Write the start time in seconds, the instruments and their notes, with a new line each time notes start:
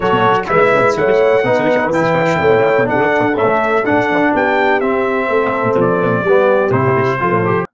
0.00 tuba F#3, trombone F#4, horn A4, trumpet C#5
0.46 tuba G#3, trombone E4, horn B4, trumpet E5
0.96 tuba A3, horn C#5, trumpet F#5
1.43 tuba B3, trombone D#4, horn B4
1.90 tuba E3, trombone E4, trumpet G5
2.40 tuba A3, horn C#5
2.84 trombone D4, tuba D4, horn A4, trumpet F#5
3.35 trombone A3, tuba C#4, trumpet E5
3.84 tuba D4, trombone D4, trumpet F#5
4.33 tuba B3, horn G4, trumpet G5
4.80 tuba C4, trombone C4, trumpet E5
5.27 tuba A3, horn A4
5.75 tuba F3, trumpet D5
6.21 tuba G3, horn G4
6.28 trombone B3
6.71 tuba C3, trombone E4, trumpet C5
7.19 tuba F3, trombone F4, horn A4
7.45 trombone G4